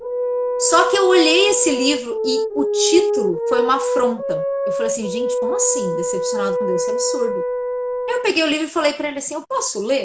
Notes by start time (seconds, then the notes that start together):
0.00 B4
2.09 A4
2.50 G#4
3.32 A#4
3.72 B4
4.16 C#5
5.01 B4